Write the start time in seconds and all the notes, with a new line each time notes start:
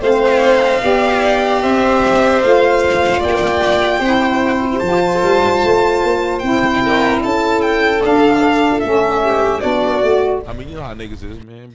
0.00 A3 C4 C5 F5
0.81 B3 G4 D5
1.62 C4 C5 E5
2.41 A3 F4 F5
3.18 A#3 D5 G5
3.98 C4 E4 C5
4.78 F3 F4 A5
5.23 G3
5.63 A3
6.03 A#3
6.39 C4 E4 G5
6.83 A#4
7.22 C#4 A4 A5
7.61 G5
8.00 D4 F5
8.79 A3 C#4 E5
9.22 G4
9.60 B3 D4 F#4 D5
10.02 A3 F#4